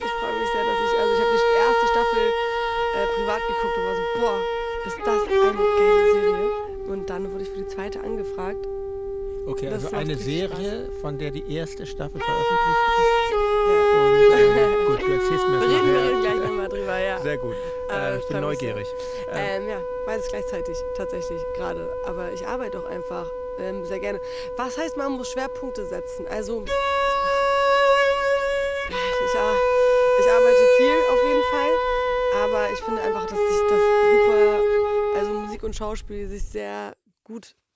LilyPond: \new Staff \with { instrumentName = "violin" } { \time 4/4 \tempo 4 = 54 ais'1~ | ais'8 gis'16 g'16 gis'4 g'2~ | g'2. ais'4 | gis'4. fis'4. b'4~ |
b'1~ | b'1 | cis''2 b'2~ | b'4. a'8 gis'2 | }